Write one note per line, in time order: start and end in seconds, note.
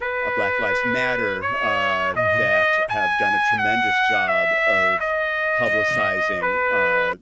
0.00 1.41 B4
1.41 2.12 C#5
2.15 2.87 D#5
2.88 3.58 G#5
3.58 4.28 F#5
4.28 4.99 E5
5.00 6.41 D#5
6.41 7.13 B4